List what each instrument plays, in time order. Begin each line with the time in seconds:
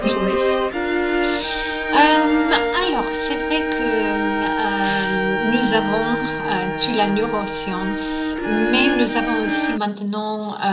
0.00 cello C4, viola G4, violin C5 D#5
0.71 cello D4, viola F4, violin A#4 F5
1.39 viola D#4, cello D#4, violin G5
2.11 cello A#3, viola D4, violin F5
2.80 viola D#4, cello D#4, violin G5
4.88 cello D#3
7.68 cello D#4
8.37 cello D4, viola F4, violin G#5
9.07 cello D#4, viola D#4, violin G5
9.44 viola D4